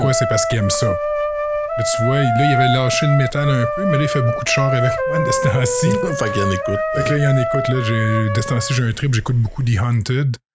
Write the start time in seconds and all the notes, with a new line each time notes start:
0.00 E5
0.58 D5
1.67 E5
2.23 F5
2.75 E5
3.34 D5
4.45 E5
4.97 C5
5.53 B4
6.08 C#5
6.62 D#5
7.18 E5
7.73 C#5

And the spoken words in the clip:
quoi, c'est parce qu'il aime ça. Tu vois, là, il avait lâché le métal un peu, mais là, il fait beaucoup de chars avec moi de ce temps-ci. fait qu'il en écoute. fait que là, il en écoute, là. j'ai- De ce temps-ci, j'ai un trip, j'écoute beaucoup The Haunted.